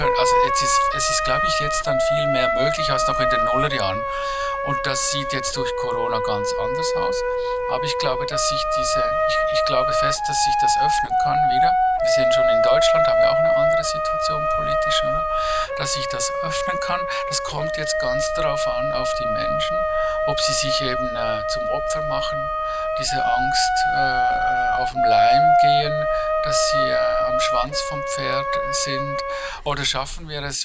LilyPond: \new Staff \with { instrumentName = "flute" } { \time 4/4 \tempo 4 = 65 b'8 cis''8 dis''4 e''4 dis''4 | cis''2 b'2~ | b'4 dis''2 gis''4 | fis''4 e''2 dis''4~ |
dis''4 cis''2 dis''4~ | dis''1~ | dis''4 fis''2 f''4 | dis''2 cis''2 | }